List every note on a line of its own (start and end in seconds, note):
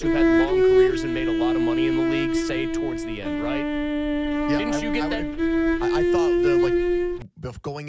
0.03 0.47 E4
0.47 0.91 F#4
0.91 3.20 E4
3.23 5.38 D4
5.38 5.80 E4
5.80 7.17 F4